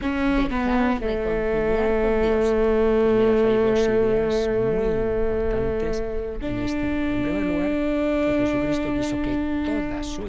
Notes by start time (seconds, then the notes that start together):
0.01 C#4
0.50 B3
1.01 A3
6.41 D4